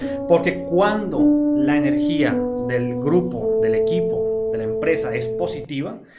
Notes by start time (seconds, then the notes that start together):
0.00 C#4
1.15 D4
2.28 B3
3.39 A3